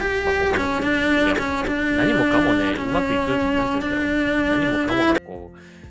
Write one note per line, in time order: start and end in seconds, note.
0.00 0.54 G4
0.56 0.82 C#4
0.82 1.36 D4
1.38 1.65 C#4
1.67 2.75 D4
2.76 3.81 C#4
3.81 4.88 D4
4.88 5.15 E4